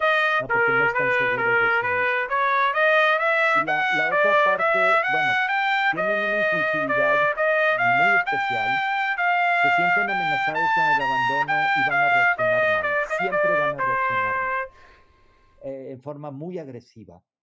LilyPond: \new Staff \with { instrumentName = "trumpet" } { \time 4/4 \tempo 4 = 131 dis''4 ais'4 b'4 ais'4 | b'4 cis''4 dis''4 e''4 | fis''4 d''4 e''4 fis''4 | g''4 dis''2 d''4 |
dis''4 f''4 g''2 | f''2 g''4 a''4 | ais''4 g''4 f''4 dis''4 | d''8 dis''16 f''16 d''4 c''2 | }